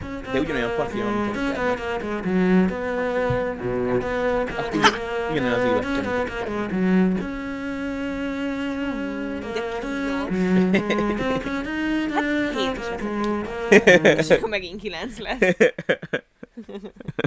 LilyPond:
\new Staff \with { instrumentName = "cello" } { \time 4/4 \tempo 4 = 134 cis'8 c'8 ais4 gis4 cis'8 b8 | ais8 gis8 fis4 b2 | b,4 b4 ais8 gis8 ais4 | b4 cis'8 b8 ais8 gis8 fis4 |
cis'1~ | cis'4 ais4 cis'4 fis4 | gis4 c'8 cis'8 dis'4 d'4 | c'8 ais8 gis4 ais4 dis4 | }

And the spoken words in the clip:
de ugyanolyan parfüm van, mint apukádnak. Parfümje? Hm. Apukám nem is használ parfümot. Akkor ugyan, ugyanolyan az illatja, mint apukádnak. Hú, de kínos. Hát hét és veszek neki parfümöt. És akkor megint kilenc lesz.